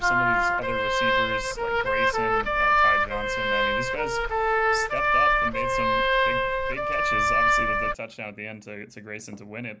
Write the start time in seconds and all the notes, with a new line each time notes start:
0.00 F4
0.62 C5
1.56 A#4
1.84 C5
2.12 A4
2.45 D5
3.09 C5
3.97 A#4
4.29 A4
4.89 D5
5.53 C5
6.75 D5